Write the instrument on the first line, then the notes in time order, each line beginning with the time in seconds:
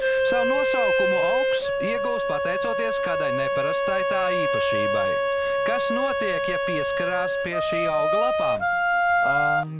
clarinet
0.00 C5
1.61 C#5
7.51 D#5
8.59 F5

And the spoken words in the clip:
Savu nosaukumu augs iegūst pateicoties kādai neparastai tā īpašībai. Kas notiek, ja pieskarās pie šī auga lapām? Um,